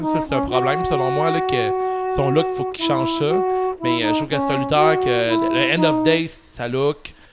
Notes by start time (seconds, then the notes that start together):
0.00 D#4
0.26 C#4
0.48 F#4
2.75 E4
3.24 F#4
3.77 E4
4.00 D#4
4.27 C#4
4.74 F#4
5.23 E4
5.73 D#4